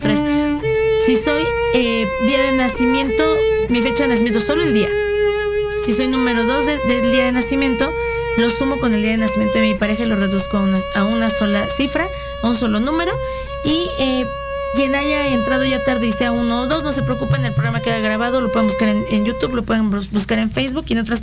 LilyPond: \new Staff \with { instrumentName = "violin" } { \time 4/4 \tempo 4 = 98 d'4 a'4 ais'4 c''4~ | c''8 ais'8 a'4 ais'4 gis'4~ | gis'2 ais'4 c''4 | ais'2. c''4 |
cis''1~ | cis''4 c''4 cis''2~ | cis''1~ | cis''4 c''2. | }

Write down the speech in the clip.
3? Si soy eh, día de nacimiento, mi fecha de nacimiento, solo el día. Si soy número 2 del día de nacimiento, lo sumo con el día de nacimiento de mi pareja y lo reduzco a una, a una sola cifra, a un solo número. Y eh, quien haya entrado ya tarde y sea uno o dos, no se preocupen, el programa queda grabado, lo pueden buscar en, YouTube, lo pueden buscar en Facebook y en otras